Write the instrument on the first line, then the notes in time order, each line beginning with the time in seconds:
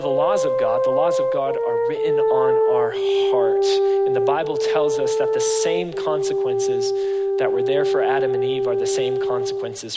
horn
0.00 C5
1.45 A#4
1.94 A4
2.91 G4
4.39 A4
5.91 G4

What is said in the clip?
the laws of God, the laws of God are written on our heart. And the Bible tells us that the same consequences that were there for Adam and Eve are the same consequences